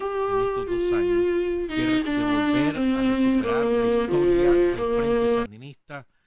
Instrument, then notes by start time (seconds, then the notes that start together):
viola
0.00 G4
0.67 F4
1.69 D#4
2.05 D4
2.74 C4
3.43 A#3
4.08 F3
4.77 A#3